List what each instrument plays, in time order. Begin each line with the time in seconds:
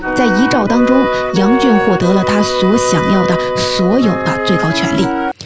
0.00 bassoon B2, clarinet D#4, oboe F#4, flute B4
0.65 bassoon B3, clarinet F#4, oboe B4, flute D#5
1.33 bassoon A#3, oboe C#5, flute F#5
1.99 bassoon B3, oboe B4, flute D#5
3.99 bassoon C4, oboe G#4
4.33 clarinet G#4
4.66 bassoon C#4, clarinet E4, flute E5
4.98 oboe A#4, flute F#5